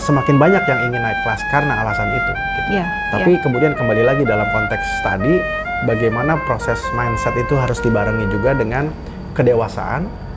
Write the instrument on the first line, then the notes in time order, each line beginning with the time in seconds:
trumpet
0.00 C#5
0.44 F5
0.92 G5
1.38 G#5
1.88 F5
2.34 G5
2.82 G#5
3.32 G5
3.53 F5
3.75 D#5
4.24 F5
4.70 G5
5.19 D#5
5.64 F5
5.88 D#5
6.10 D5
6.34 C5
6.60 A#4
6.82 C5
7.76 A#4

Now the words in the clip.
semakin banyak yang ingin naik kelas karena alasan itu gitu. Ya, Tapi kemudian kembali lagi dalam konteks tadi bagaimana proses mindset itu harus dibarengi juga dengan kedewasaan